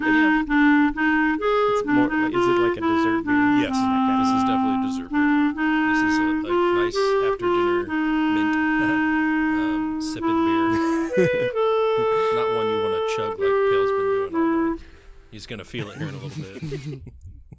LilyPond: \new Staff \with { instrumentName = "clarinet" } { \time 4/4 \tempo 4 = 130 dis'4 d'4 dis'4 gis'4 | d'8 dis'8 f'4 e'4 d'4 | c'2. d'4 | dis'2 f'4 g'4 |
f'4 dis'2.~ | dis'2 e'2 | b'4 a'2.~ | a'4 g'2 e'4 | }